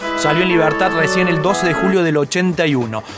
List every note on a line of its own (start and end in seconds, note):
0.00 0.48 G#3
0.00 0.97 E4
0.00 0.47 B4
0.00 0.48 E5
0.48 0.70 A3
0.48 1.46 A4
0.48 0.97 C#5
0.70 0.95 G#3
0.97 1.45 F#3
0.97 1.45 F#4
0.97 1.45 D5
1.45 1.71 E3
1.45 1.69 B3
1.45 1.93 G#4
1.45 1.93 E5
1.69 1.93 A3
1.69 1.93 C#4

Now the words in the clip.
Salió en libertad recién el 12 de julio del 81.